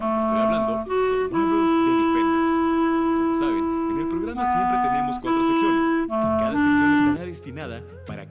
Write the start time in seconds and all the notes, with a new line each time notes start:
0.00 A3
0.86 F#4
1.30 E4
4.33 B3
5.23 E4
6.08 A3
6.52 D4